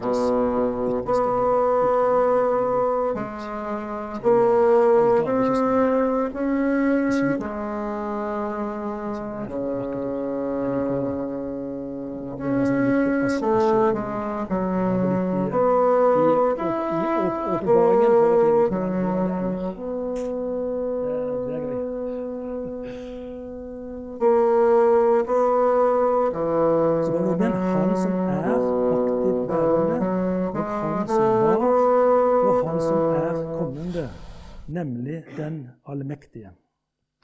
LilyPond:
\new Staff \with { instrumentName = "bassoon" } { \time 4/4 \tempo 4 = 57 b,4 b2 gis4 | ais4 c'4 cis'4 gis4~ | gis4 cis2~ cis8. cis'16~ | cis'8. a8 gis8 fis4 b4 e'16~ |
e'8. ais4 fis4 b4~ b16~ | b2. ais4 | b4 e4 fis4 b,4 | e8 fis8 gis8 a8 b4 e4 | }